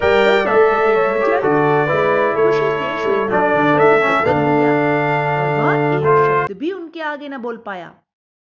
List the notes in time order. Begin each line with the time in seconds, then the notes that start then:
0.00 G3 A#4 D5 G5
0.45 A4 E5
0.52 A3
0.94 C#5
1.20 G4
1.41 D3 F#4 A4 D5
1.85 G#3 E4 B4
2.34 A3 A4 C#5
3.04 G3
3.30 F#3 D4 D5
3.53 D3
3.77 A3 E5
4.00 C#4
4.25 D3 D4 F5
6.01 A3 F4 C5